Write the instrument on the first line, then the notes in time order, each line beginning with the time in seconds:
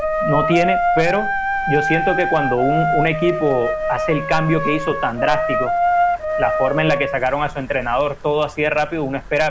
flute
0.00 D#5
0.51 F5
1.03 G5
2.56 F5
3.09 D#5
4.09 C#5
5.16 D#5
5.65 F5
6.19 D#5
6.68 C#5